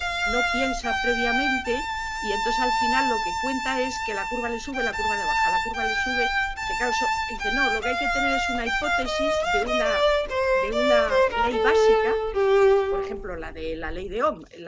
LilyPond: \new Staff \with { instrumentName = "violin" } { \time 4/4 \tempo 4 = 146 f''2 g''2 | a''1~ | a''2.~ a''8 g''8 | a''2 g''2 |
a''2 g''4 f''4~ | f''4 g''8 f''8 dis''4 f''8 dis''8 | d''4 c''4 d''4 c''8 ais'8 | a'2 g'2 | }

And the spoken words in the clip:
no piensa previamente y entonces al final lo que cuenta es que la curva le sube, la curva le baja, la curva le sube. Dice, no, lo que hay que tener es una hipótesis de una, de una ley básica, por ejemplo, la de la ley de Ohm,